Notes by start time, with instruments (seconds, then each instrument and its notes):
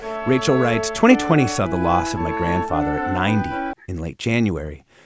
0.00 bassoon A3, clarinet A4, oboe C#5, flute E5
1.04 bassoon D4, oboe D5, flute F#5
1.36 oboe C#5
1.61 clarinet E4, bassoon E4, oboe B4, flute G#5
2.15 bassoon A3, oboe C#5, flute A5
2.67 clarinet D4, bassoon D4, oboe A4, flute F#5
2.96 bassoon C4
3.20 bassoon B3, oboe B4, flute G5
3.47 bassoon C#4, clarinet E4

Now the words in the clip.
Rachel writes 2020 saw the loss of my grandfather at 90 in late January.